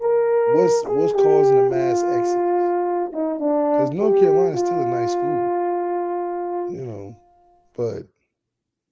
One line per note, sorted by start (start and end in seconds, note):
0.00 0.85 A#4
0.85 1.14 G#4
1.14 1.70 G4
1.70 3.12 F4
3.13 3.39 D#4
3.39 3.96 D4
3.98 4.53 G4
4.53 6.80 F4